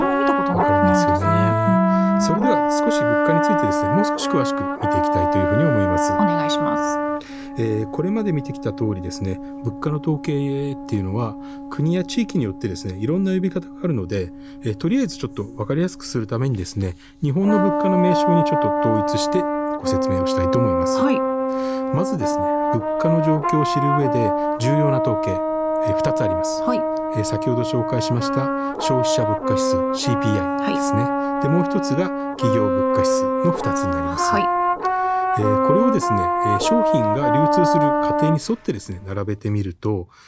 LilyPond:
\new Staff \with { instrumentName = "trombone" } { \time 4/4 \tempo 4 = 50 cis'8 d'8 e'4 d'4. cis'8 | d'2 cis'2~ | cis'1~ | cis'2~ cis'8 d'4.~ |
d'8 c'2 d'8 dis'8 f'8 | d'8 dis'2. cis'8 | dis'8 c'8 cis'2 c'4 | cis'8 f'8 fis'8 c'8 f'8 dis'8 d'4 | }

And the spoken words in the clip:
あんま見たことなわからないですよねねうんそれでは少し物価についてですね、もう少し詳しく見ていきたいというふうに思います。お願いします。えーこれまで見てきた通りですね、物価の統計っていうのは、国や地域によってですね、いろんな呼び方があるので、えーとりあえずちょっとわかりやすくするためにですね、日本の物価の名称にちょっと統一してご説明をしたいと思います。はい。まずですね、物価の状況を知る上で重要な統計、えー二つあります。はい。えー先ほど紹介しました消費者物価指数 CPI はいですね。で、もう一つが企業物価指数の二つになります。はい。えーこれをですね、えー商品が流通する過程に沿ってですね、並べてみると、